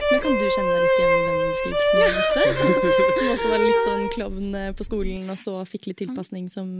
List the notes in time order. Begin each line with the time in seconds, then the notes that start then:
0.00 D5
0.22 C5
1.71 D5
2.12 D#5
2.31 D5
2.55 C5
3.36 A#4